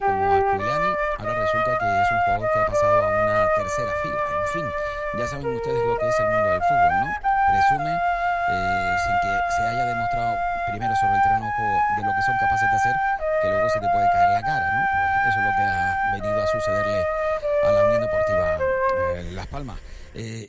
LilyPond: \new Staff \with { instrumentName = "flute" } { \time 4/4 \tempo 4 = 100 g'4 d''4 dis''4 f''4 | dis''8 d''8 dis''4 d''2~ | d''4 ais'4 dis''4 f''8 g''16 gis''16 | g''4 f''2.~ |
f''2 g''4 gis''4 | g''2 dis''4 f''4 | g''2. dis''4~ | dis''4 d''4 dis''4 c''4 | }